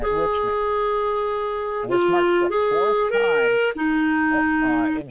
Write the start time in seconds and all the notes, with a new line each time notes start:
0.01 G#4
1.88 F4
2.50 G#4
3.10 A#4
3.75 D#4